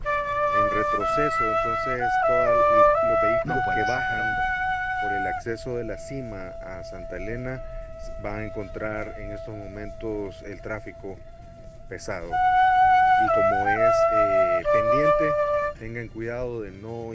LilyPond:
\new Staff \with { instrumentName = "flute" } { \time 4/4 \tempo 4 = 122 d''2 e''2 | fis''8 e''8 d''4 e''4 fis''4~ | fis''2. e''4~ | e''1~ |
e''1~ | e''1~ | e''4 fis''2 e''8 fis''16 g''16 | e''4.~ e''16 d''2~ d''16 | }